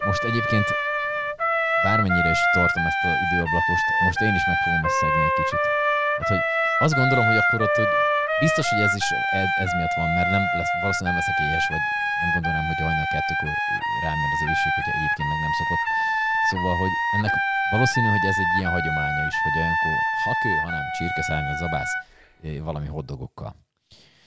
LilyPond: \new Staff \with { instrumentName = "trumpet" } { \time 4/4 \tempo 4 = 87 d''2 e''4 f''4 | g''4 a''4 g''4 c''4 | d''4 e''4 f''4 d''4 | dis''8 f''8 g''4 f''2 |
g''4 gis''4 g''4. gis''8 | ais''4 g''8 gis''8 ais''4 a''4 | ais''4 g''4 a''4 fis''4 | a''2 fis''2 | }